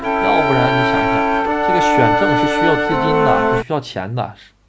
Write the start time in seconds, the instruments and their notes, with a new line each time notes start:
0.00 cello C#4, trombone E4, saxophone A4, oboe G5
1.45 cello D4, trombone D4, oboe F#5
2.89 cello A3, trombone C4